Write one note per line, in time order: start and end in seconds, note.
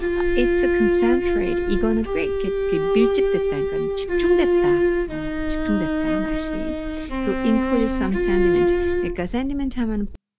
0.00 2.03 F4
2.05 4.08 G4
4.08 5.08 F4
5.08 7.09 D#4
7.09 8.10 C4
8.13 9.15 F4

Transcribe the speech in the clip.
It's concentrate. 이거는 꽤 이렇게, 이렇게 밀집됐다. 그러니까 집중됐다. 어, 집중됐다 맛이. 그리고 include some sediment. 그러니까 sediment 하면